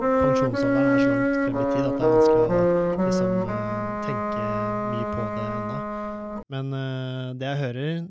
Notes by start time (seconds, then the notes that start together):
0.00 C4
0.52 C#4
1.51 C#3
1.99 D#3
2.47 F3
2.96 F#3
3.46 G#3